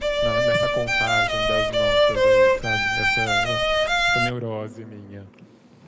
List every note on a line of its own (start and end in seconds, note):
0.01 0.86 D5
0.86 1.07 G5
1.07 1.28 F5
1.28 1.71 D#5
1.72 2.14 D5
2.14 2.57 C5
2.63 3.26 G5
3.26 3.44 F5
3.44 3.87 D#5
3.87 4.30 F5